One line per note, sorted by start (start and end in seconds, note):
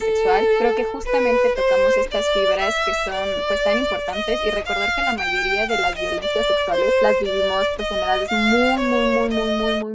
0.00 1.03 A4
1.05 1.55 B4
1.55 2.07 C5
2.11 2.58 D5
2.58 3.10 E5
3.11 4.12 D5
4.12 4.64 D#5
4.65 5.17 F5
5.17 5.68 G5
5.68 5.94 F5
5.95 6.20 D#5
6.21 6.71 D5
6.71 7.23 C5
7.25 7.77 D5
7.78 8.27 D#5
8.27 8.76 F5
8.76 9.28 C#5
9.31 9.82 D#5